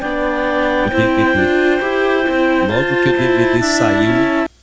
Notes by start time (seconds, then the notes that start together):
0.00 B3 D4 D5 G5
0.90 C4 E4 C5
1.35 D4 F4
1.80 E4 G4
2.23 C4 E4
2.69 F4 A5
3.17 E4
3.59 D4 E4 E5
4.04 C#4